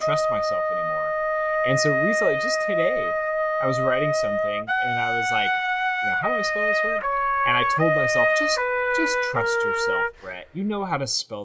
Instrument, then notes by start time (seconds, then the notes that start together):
trumpet
0.00 D#5
4.67 F#5
6.22 D#5
7.02 C#5
7.79 D#5
8.56 B4
9.35 A#4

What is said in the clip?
trust myself anymore. And so recently, just today, I was writing something and I was like, you know, how do I spell this word? And I told myself, just just trust yourself, Brett. You know how to spell